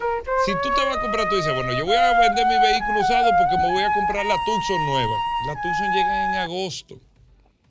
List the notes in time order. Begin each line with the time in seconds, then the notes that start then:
0.00 A#4
0.26 C5
0.46 C#5
0.92 D#5
1.86 F5
2.32 F#5
2.79 G#5
3.00 F#5
3.23 F5
3.45 F#5
3.67 G#5
4.16 A#5
5.54 G#5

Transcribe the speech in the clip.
Si tú te vas a comprar, tú dices, bueno, yo voy a vender mi vehículo usado porque me voy a comprar la Tucson nueva. La Tucson llega en agosto.